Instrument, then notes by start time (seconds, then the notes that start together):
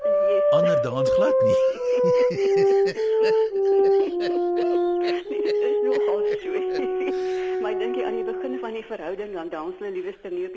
horn
0.00 D5
0.88 C5
1.76 B4
2.33 G4
2.94 A4
3.50 G4
4.07 F4
5.25 G#4
6.41 F#4